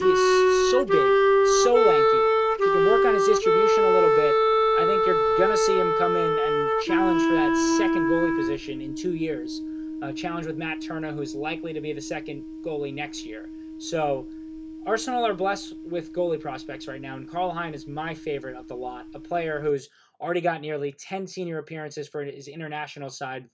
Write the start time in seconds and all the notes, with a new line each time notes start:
0.00 F#4
0.88 G4
1.71 A4
2.59 G4
3.42 A4
6.86 E4
8.56 D#4